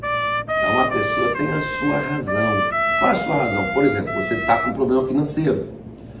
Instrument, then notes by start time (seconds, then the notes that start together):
trumpet
0.01 D5
0.47 D#5
0.90 D5
1.34 C5
2.26 D5
2.71 E5
3.13 F5
4.06 E5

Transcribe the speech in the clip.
Então a pessoa tem a sua razão. Qual é a sua razão? Por exemplo, você está com um problema financeiro.